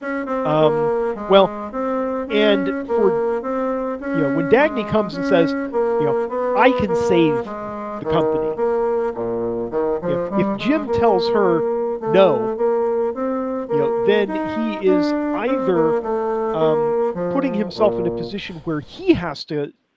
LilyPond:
\new Staff \with { instrumentName = "bassoon" } { \time 4/4 \tempo 4 = 105 cis'8 c'8 ais4 gis4 c'4 | cis'4 ais4 c'4 cis'4 | gis4 cis'4 ais4 b4 | ais4 gis4 dis4 ais4 |
ais,4 dis8 f8 g8 gis8 ais4~ | ais4 a4 ais4 c'4 | ais4 dis'4 d'4 c'8 ais8 | a4 ais4 f4 ais,4 | }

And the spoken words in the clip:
Um, well, and for you know, when Dagny comes and says, you know, I can save the company. You know, if Jim tells her no, you know, then he is either um, putting himself in a position where he has to